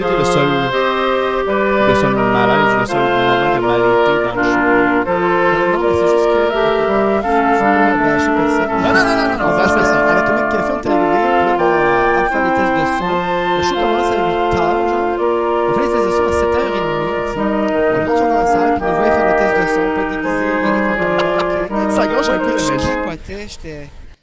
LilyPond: <<
  \new Staff \with { instrumentName = "flute" } { \time 4/4 \tempo 4 = 83 f''4 dis''4 d''4 dis''4 | f''4 d''4 ais'4 c''4 | d''4 e''4 f''4 e''4~ | e''4 d''2 f''4 |
g''2 a''4 f''4~ | f''4 d''2. | dis''4 f''4 dis''4 ais'4 | c''4 d''4 dis''4 c''4 | }
  \new Staff \with { instrumentName = "oboe" } { \time 4/4 c''2 b'4 ais'4 | c''4 ais'4 f'4 a'4 | ais'2 a'4. ais'8 | a'8 g'8 f'2 a'4 |
d''4 c''2.~ | c''4 ais'2.~ | ais'4. gis'8 g'2 | gis'2 ais'4. gis'8 | }
  \new Staff \with { instrumentName = "clarinet" } { \time 4/4 gis'4 g'2. | f'2 d'4 f'4~ | f'4 g'4 cis'8 d'4. | cis'4 a2 f'4~ |
f'4 e'4 f'2~ | f'1 | dis'4. d'8 ais4 dis'4~ | dis'4 f'4 dis'2 | }
  \new Staff \with { instrumentName = "bassoon" } { \time 4/4 f4 c'4 g2 | a4 ais4 ais,4 f4 | ais4 a8 g8 a8 g8 a4 | a,4 d2 d'8 c'8 |
ais4 c'4 f4 a4~ | a4 ais2 gis4 | g8 dis8 ais4 dis2 | gis8 g8 f4 g8 dis8 gis4 | }
>>